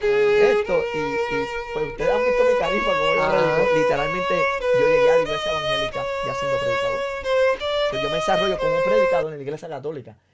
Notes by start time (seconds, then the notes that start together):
0.01 G#4
0.64 A#4
1.99 B4
2.63 C#5
3.28 B4
3.95 C#5
4.60 B4
5.25 D#5
5.91 C#5
7.23 C5
7.60 D5
7.92 D#5
8.57 C5